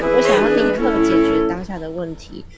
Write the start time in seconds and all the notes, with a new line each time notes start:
0.00 E3 E4 G#4 B4
0.35 D4
0.76 A2 C#4 E4 A4